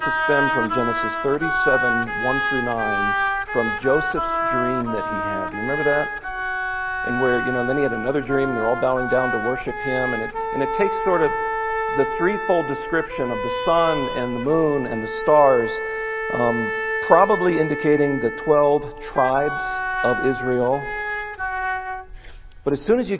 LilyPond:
\new Staff \with { instrumentName = "oboe" } { \time 4/4 \tempo 4 = 87 dis'4 e'4 fis'4 gis'4 | g'4 gis'8 fis'8 e'4 dis'4 | gis'4 fis'2. | f'4 fis'4 gis'4 a'4~ |
a'2. b'4~ | b'4 a'2.~ | a'2.~ a'8. g'16 | fis'2 gis'4 fis'4 | }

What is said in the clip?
to stem from Genesis 37, 1 through 9, from Joseph's dream that he had. Do you remember that? And where, you know, and then he had another dream, and they're all bowing down to worship him. And it, and it takes sort of the threefold description of the sun and the moon and the stars, um, probably indicating the 12 tribes of Israel. But as soon as you